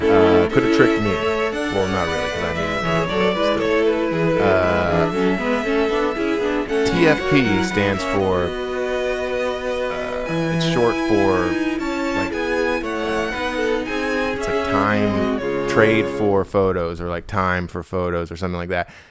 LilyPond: <<
  \new Staff \with { instrumentName = "violin" } { \time 4/4 \tempo 4 = 117 a'4 e''2 fis''4~ | fis''4 e''4 d''4 cis''8 b'8~ | b'4 e''2.~ | e''4 fis''2~ fis''8 e''8 |
dis''1 | gis''2. a''4 | gis''4 fis''2 gis''4 | e''4 dis''4 cis''2 | }
  \new Staff \with { instrumentName = "violin" } { \time 4/4 e'4 a'4 cis''4 d''4~ | d''4. cis''4 b'8 a'4 | gis'8 a'8 b'8 gis'8 a'8 b'8 a'4 | gis'4 a'8 b'8 cis''8 ais'8 b'8 cis''8 |
b'1~ | b'2. cis''4 | gis'4 cis''4 b'8 a'8 gis'4~ | gis'4. fis'8 f'2 | }
  \new Staff \with { instrumentName = "viola" } { \time 4/4 cis'4 e'4 a'2 | b'4. gis'8 a'8 e'4.~ | e'4. d'8 cis'8 b8 cis'8 d'8 | e'8 d'8 cis'4 fis'8 e'8 dis'8 cis'8 |
fis'1 | e'1~ | e'2 dis'2 | cis'4 c'4 gis2 | }
  \new Staff \with { instrumentName = "cello" } { \time 4/4 a4 cis'4 a4 d'8 cis'8 | b8 a8 gis8 e8 fis8 gis8 a4 | e8 fis8 gis8 e8 fis8 gis8 a8 b8 | cis'8 b8 a8 gis8 ais8 fis8 gis8 ais8 |
b1 | e4 e'4 dis'4 cis'4 | b4 a4 b4 c'4 | cis'4 gis4 cis2 | }
>>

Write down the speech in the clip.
Uh, could have tricked me. Well, not really, because I immediately knew, but still. Uh, TFP stands for. Uh, it's short for, like, uh, it's like time trade for photos or like time for photos or something like that.